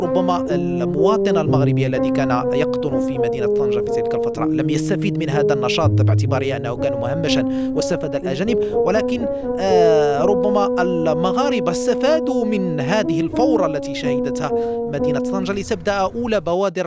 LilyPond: \new Staff \with { instrumentName = "tuba" } { \time 4/4 \tempo 4 = 124 c'4 f4 g4 c4 | c'4 b4 c'8 ais8 gis4 | ais4 dis2 gis4 | gis,4 cis4 cis'4 c'4 |
cis'4 fis8 gis8 ais8 b8 cis'8 b8 | a4 b2.~ | b2. e'8 dis'8 | cis'4 b4 ais4 b4 | }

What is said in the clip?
ربما المواطن المغربي الذي كان يقطن في مدينة طنجة في تلك الفترة لم يستفيد من هذا النشاط باعتباره أنه كان مهمشا واستفاد الأجانب ولكن آه ربما المغاربة استفادوا من هذه الفورة التي شهدتها مدينة طنجة لتبدأ أولى بوادر